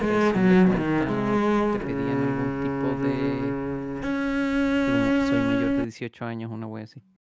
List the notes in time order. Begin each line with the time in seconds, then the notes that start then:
0.00 G#3
0.34 F#3
0.77 D#3
1.06 G#3
1.82 C#3
4.02 C#4